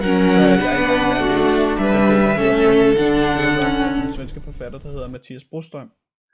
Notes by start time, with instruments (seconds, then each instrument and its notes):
0.00 cello F#3, viola C#4, violin A#4 F#5
0.57 cello B3, viola D4, violin B4
1.17 cello A3, violin F#4
1.77 cello G3, violin B4 E5
2.36 cello A3, viola C#4, violin A4
2.95 cello D3, viola D4, violin F#5
3.58 viola C#4